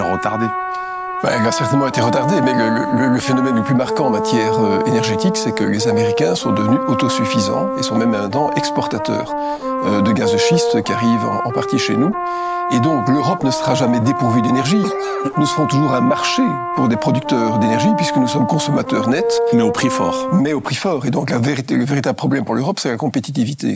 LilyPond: \new Staff \with { instrumentName = "trombone" } { \time 4/4 \tempo 4 = 94 fis'2 e'4 d'4~ | d'4 cis'4 a2~ | a4 ais4 c'2~ | c'4 d'4 dis'8 d'8 c'4 |
ais4 f'4 g'4 f'4~ | f'4 dis'4 f'4 g'4 | f'2~ f'8 dis'8 d'4~ | d'4. c'8 ais4 c'4 | }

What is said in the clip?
retardée? Elle a certainement été retardée, mais le, phénomène le plus marquant en matière euh, énergétique, c'est que les Américains sont devenus autosuffisants et sont même maintenant exportateurs euh, de gaz de schiste qui arrivent en partie chez nous. Et donc l'Europe ne sera jamais dépourvue d'énergie. Nous serons toujours un marché pour des producteurs d'énergie puisque nous sommes consommateurs nets. Mais au prix fort. Mais au prix fort. Et donc la vérité, le véritable problème pour l'Europe, c'est la compétitivité.